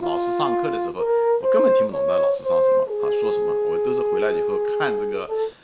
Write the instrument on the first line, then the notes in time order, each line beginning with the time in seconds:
horn
0.00 F4
0.97 A#4
1.41 C5
1.90 C#5
2.42 C5
2.87 G#4
5.27 A4